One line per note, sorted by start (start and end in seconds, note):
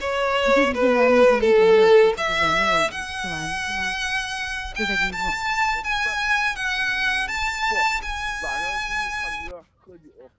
0.00 0.73 C#5
0.74 1.40 B4
1.40 2.13 A4
2.17 2.90 E5
2.91 4.74 F#5
4.75 5.12 G5
5.12 5.83 A5
5.83 6.56 G#5
6.56 7.27 F#5
7.27 8.01 A5
8.02 9.48 G#5